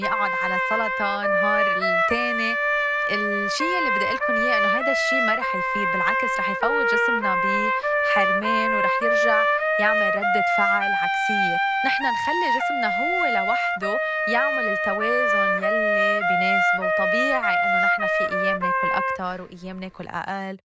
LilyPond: \new Staff \with { instrumentName = "trumpet" } { \time 4/4 \tempo 4 = 100 c''2 d''4 e''8 d''8~ | d''2 c''4 d''4 | e''4 c''2 ais'4 | c''4 d''4 c''4 d''4 |
dis''4 f''4 g''2 | ais''4 f''2 dis''4~ | dis''4 d''4 dis''4 f''4 | dis''4 f''4 dis''8 d''8 c''4 | }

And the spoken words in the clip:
يقعد على السلطه نهار التاني. الشيء اللي بدي لكم إياه إنه هيدا الشيء ما رح يفيد بالعكس رح يفوت جسمنا بحرمان ورح يرجع يعمل ردة فعل عكسية. نحن نخلي جسمنا هو لوحده يعمل التوازن يلي بناسبه وطبيعي إنه نحن في أيام ناكل أكثر وأيام ناكل أقل.